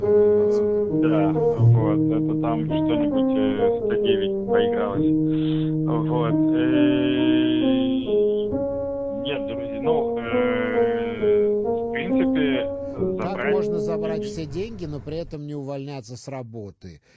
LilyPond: \new Staff \with { instrumentName = "tuba" } { \time 4/4 \tempo 4 = 134 gis2 dis4 ais8 ais,8 | dis2 dis'8 d'8 c'4 | ais8 gis8 g4 ais4 dis4~ | dis2 dis'4 d'4 |
dis'4 c'4 gis4 cis'4~ | cis'2 ais4 b4 | ais4 gis4 ais4 c'4 | cis'4 fis4 gis2 | }